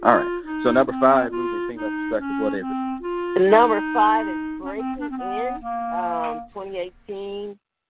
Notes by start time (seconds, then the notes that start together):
0.00 F4
0.42 D#4
0.86 C4
1.29 F4
1.73 D#4
2.16 C#4
2.58 C4
3.00 F4
3.46 D#4
4.62 C#4
4.75 C4
4.97 D4
5.10 C4
5.17 B3
5.61 A#3